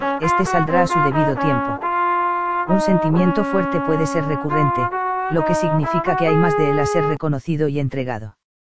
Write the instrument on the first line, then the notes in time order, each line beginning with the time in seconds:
trombone
0.00 C#4
0.22 F4
0.45 F#4
0.68 C4
0.89 F4
1.12 D#4
1.36 C#4
1.82 F4
2.67 D#4
3.15 C#4
4.49 F4
4.91 F#4
5.37 D#4
5.83 E4
6.05 F#4
6.26 G#4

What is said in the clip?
éste saldrá a su debido tiempo. Un sentimiento fuerte puede ser recurrente, lo que significa que hay más de él a ser reconocido y entregado.